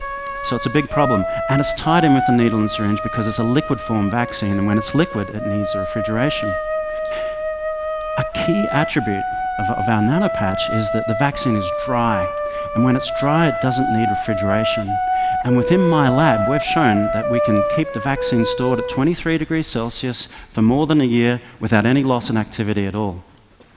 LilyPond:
\new Staff \with { instrumentName = "flute" } { \time 4/4 \tempo 4 = 101 cis''4. dis''8 e''4 fis''4 | dis''2. cis''4~ | cis''4 dis''2.~ | dis''2 e''4 fis''4~ |
fis''4 e''2 d''4~ | d''2 e''4 fis''4 | e''4 fis''4 b'4 e''4 | fis''8 e''8 d''4 cis''8 b'4. | }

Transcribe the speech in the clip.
So it's a big problem. And it's tied in with the needle and syringe because it's a liquid form vaccine, and when it's liquid, it needs a refrigeration. A key attribute of, of our nanopatch is that the vaccine is dry. And when it's dry, it doesn't need refrigeration. And within my lab, we've shown that we can keep the vaccine stored at 23 degrees Celsius for more than a year without any loss in activity at all.